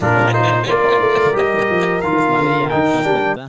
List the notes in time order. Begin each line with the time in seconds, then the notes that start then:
0.00 A#2 D4 F4 A#4
0.32 D#4 C5
0.67 A#3 F4 A#4 D5
1.00 A3
1.32 G3 G4 D#5
1.69 F3
2.01 D#3 F4 F5
2.35 D3
2.69 D#3 D#4 G5
3.03 G3 D4